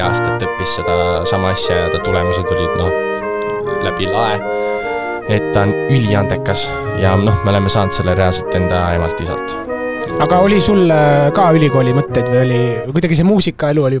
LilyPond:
<<
  \new Staff \with { instrumentName = "trumpet" } { \time 4/4 \tempo 4 = 149 ais'4 d''4 f''4 d''4 | dis''4 f''8 dis''8 d''4 dis''4 | c''4 d''4 dis''4 f''4~ | f''4 dis''2. |
f''4 dis''4 cis''2~ | cis''4 dis''4 b'4 cis''4 | dis''4 cis''2 b'4 | cis''2 dis''2 | }
  \new Staff \with { instrumentName = "horn" } { \time 4/4 f'4 ais'4 c''4 ais'4~ | ais'4 c''4 ais'2 | gis'2 ais'4 c''4 | ais'8 f'8 g'2 gis'4~ |
gis'1 | ais'2 gis'4 fis'8 e'8 | dis'4 gis'4 fis'8 e'8 dis'4 | gis'4 fis'2. | }
  \new Staff \with { instrumentName = "trombone" } { \time 4/4 d'4 f'2. | g'4 f'2 dis'4~ | dis'4 f'4 dis'2 | d'4 ais2 dis'4~ |
dis'8 cis'4 c'8 f'2 | fis'4 dis'2 cis'4 | b8. ais16 b4 ais4 b4~ | b4 ais4 b4 ais4 | }
  \new Staff \with { instrumentName = "tuba" } { \time 4/4 ais,4 ais4 a4 ais4 | a8 g8 a4 ais8 gis8 g4 | gis4 g8 f8 g4 gis4 | ais4 dis2 c4 |
cis4 gis,4 cis2 | fis4 g4 gis4 ais4 | b4 e4 fis4 gis8 fis8 | e4 fis4 b,2 | }
>>